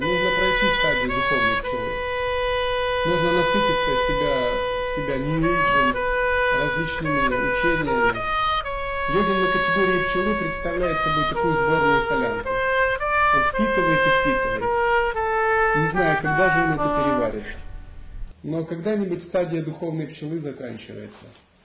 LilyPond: \new Staff \with { instrumentName = "oboe" } { \time 4/4 \tempo 4 = 111 b'2 cis''4 b'4~ | b'1~ | b'2 cis''4 b'4~ | b'4 cis''8 b'4 ais'8 dis''4 |
cis''1 | dis''4 ais'2 c''4 | d''4 c''2 ais'4 | a'4. g'8 fis'4 d'4 | }